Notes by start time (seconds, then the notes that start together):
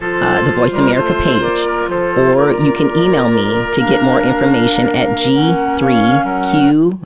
0.00 F3 F4 A4 C5
0.71 G3 A#4
0.94 A3 C5
1.40 A#3 D5
1.65 A#4
1.87 F3 A4 C5
2.35 A#3 A#4 D5
3.77 D4 F5
5.32 C#4 F#5
5.80 C#5 F5
6.23 F#3 A#4 F#5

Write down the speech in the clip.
uh, the Voice America page or you can email me to get more information at g3qa